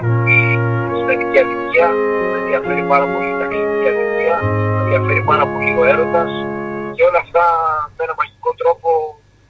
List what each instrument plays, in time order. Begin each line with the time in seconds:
0.00 tuba A#2, trombone C#4, horn F4, trumpet A#4
0.87 tuba A#3, trumpet C#5
1.72 tuba G#3, trombone C4, horn G#4, trumpet D#5
2.18 tuba F#3
2.63 tuba F3, trombone C#4, trumpet F5
3.06 tuba F#3
3.50 tuba G#3, trumpet D#5
3.92 trombone A#3
4.36 tuba G#2, trombone C4
4.82 horn F#4
5.02 trumpet C#5
5.23 tuba C#3, trombone G#3, horn F4